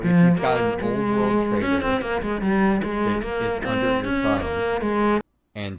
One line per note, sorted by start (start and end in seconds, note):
0.03 0.37 F3
0.37 0.78 A#3
0.81 1.61 G#3
1.61 1.81 C#4
1.81 2.01 C4
2.01 2.21 A#3
2.22 2.41 G#3
2.41 2.81 G3
2.83 3.22 G#3
3.22 3.62 A#3
3.64 4.04 C4
4.04 4.40 C#4
4.40 4.81 A#3
4.81 5.21 G#3